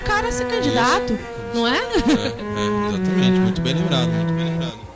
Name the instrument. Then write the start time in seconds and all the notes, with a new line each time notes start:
cello
0.01 B3
1.20 A#3
2.39 G#3
2.94 F#3
3.54 E3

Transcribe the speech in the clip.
cara ser candidato, não é? É, é, exatamente. Muito bem lembrado, muito bem lembrado.